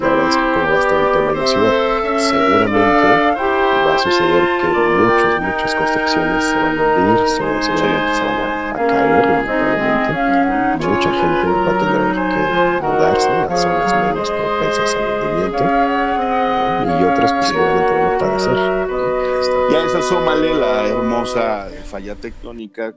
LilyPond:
<<
  \new Staff \with { instrumentName = "flute" } { \time 4/4 \tempo 4 = 89 c''4 d''4 e''2 | f''4 g''4 a''4~ a''16 c'16 g''8~ | g''2 ais''4 gis''4~ | gis''4 f''4 dis''4 f''8 fis''8 |
gis''4 ais''4 gis''4 fis''4 | f''4 dis''2 f''8 fis''8~ | fis''4 f''4 fis''4 e''16 dis''16 e''8 | dis''1 | }
  \new Staff \with { instrumentName = "oboe" } { \time 4/4 g'2 c''4 e''4 | d''4 c''2 d''4 | ais'2. c''4~ | c''4 gis'2. |
cis''8 b'8 ais'4 c''4 ais'8 c''8 | cis''4 c''2 cis''4 | dis''4 cis''2 ais'4 | b'1 | }
  \new Staff \with { instrumentName = "clarinet" } { \time 4/4 e'4 g'4. a'4 ais'8 | a'4 g'4 f'2 | dis'1~ | dis'4 cis'4 dis'8 c'8 cis'8 dis'8 |
f'4. dis'4 f'8 fis'4 | gis'1~ | gis'2 fis'2~ | fis'1 | }
  \new Staff \with { instrumentName = "bassoon" } { \time 4/4 c'4 b4 c'4 cis'4 | d'4 e'4 f'4 ais4 | dis'2 dis4 gis4~ | gis4 ais4 c'8 gis8 cis'4 |
cis4 fis4. f8 dis4 | f8 fis8 gis2 cis'4 | c'4 cis'4 ais4 fis4 | b1 | }
>>